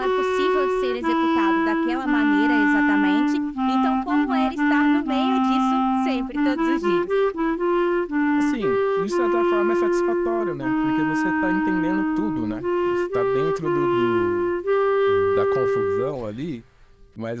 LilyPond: \new Staff \with { instrumentName = "clarinet" } { \time 4/4 \tempo 4 = 119 fis'2 e'2 | d'2. c'4 | d'8 c'8 d'4 c'2~ | c'8 d'8 e'8 f'8 g'8 e'8 f'4 |
d'4 g'4 f'2~ | f'4 dis'2.~ | dis'4 f'4 g'4 f'4~ | f'4 g'2. | }